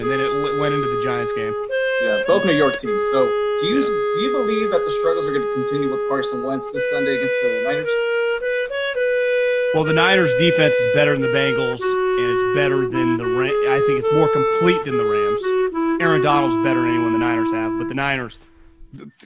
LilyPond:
\new Staff \with { instrumentName = "clarinet" } { \time 4/4 \tempo 4 = 107 gis'2. c''4 | cis''4 gis'2.~ | gis'1 | b'2 ais'4 b'8 cis''8 |
b'4. ais'8 b'2 | ais'4 fis'2 e'8 fis'8 | gis'4 a'4. gis'4 fis'8 | e'8 fis'8 e'2. | }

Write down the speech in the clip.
and then it went into the Giants game. Yeah, both New York teams. So, do you yeah. do you believe that the struggles are going to continue with Carson Wentz this Sunday against the Niners? Well, the Niners' defense is better than the Bengals, and it's better than the Ram. I think it's more complete than the Rams. Aaron Donald's better than anyone the Niners have, but the Niners. The